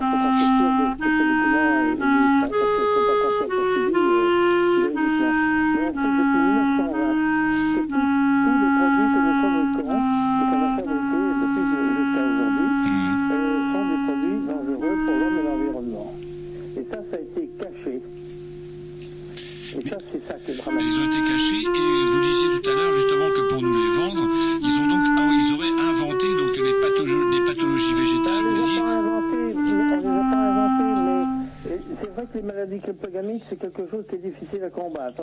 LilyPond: \new Staff \with { instrumentName = "clarinet" } { \time 4/4 \tempo 4 = 61 c'4 dis'4 cis'8 gis'4 fis'8 | f'4 dis'4 cis'4 dis'4 | cis'2 c'4 cis'4~ | cis'2. dis'4 |
f'1~ | f'4 dis'4 f'4 g'4 | f'8 e'8 d'4 e'8 fis'8 g'8 f'8 | e'2 d'8 c'4. | }